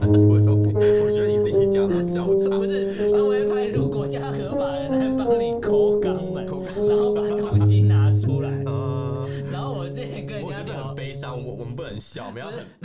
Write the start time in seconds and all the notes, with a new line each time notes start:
0.00 G#2
0.73 G#3
1.52 G3
1.89 F3
2.25 G3
2.97 G#3
3.75 C#3
4.51 C#4
4.88 C4
5.25 A#3
5.64 G#3
6.02 F#3
6.75 G#3
7.51 G#2
8.25 C#3